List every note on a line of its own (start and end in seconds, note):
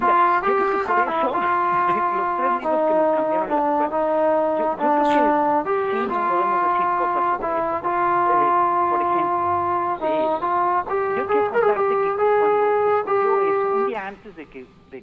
0.00 0.42 F4
0.42 0.86 G4
0.87 1.07 F4
1.07 1.29 E4
1.33 2.63 F4
2.63 3.47 D#4
3.47 3.90 D4
3.90 4.77 D#4
4.78 5.65 D4
5.65 6.08 G4
6.09 7.39 F4
7.41 7.83 E4
7.83 9.99 F4
9.99 10.41 D#4
10.41 10.84 F4
10.89 11.28 G4
11.28 11.50 G#4
11.53 11.62 A#4
11.62 11.73 G#4
11.75 12.17 G4
12.17 13.04 G#4
13.07 13.93 G4